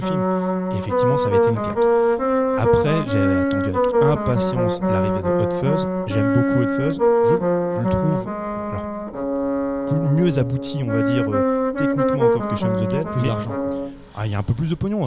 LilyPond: \new Staff \with { instrumentName = "bassoon" } { \time 4/4 \tempo 4 = 138 fis2 b4 ais8 gis8 | ais4 c'4 ais8 gis8 cis'4~ | cis'8 b8 ais8 gis8 fis8 f8 fis4 | f4 fis4 cis'2 |
ais4 f4 fis4 gis4~ | gis4 cis2.~ | cis4 cis'4 c'4 cis'8 c'8 | ais8 gis8 fis4 gis4 cis4 | }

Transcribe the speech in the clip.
film. Et effectivement, ça avait été une claque. Après, j'avais attendu avec impatience l'arrivée de Hot Fuzz. J'aime beaucoup Hot Fuzz. Je, je le trouve, alors, plus, mieux abouti, on va dire, euh, techniquement encore que Shaun the Dead. Plus d'argent, quoi. ah, il y a un peu plus de pognon.